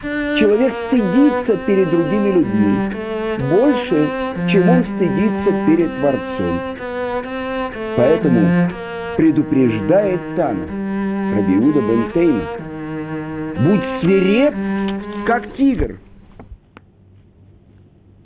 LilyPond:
\new Staff \with { instrumentName = "cello" } { \time 4/4 \tempo 4 = 124 d'4 ais4 b4 c'4~ | c'4 g4 a4 b4 | c'4 f4 g2 | c'2 b4 c'4 |
a4 f4 ais4 dis4~ | dis2 g2 | gis4 ais4 dis2 | c'4 cis'4 g4 gis4 | }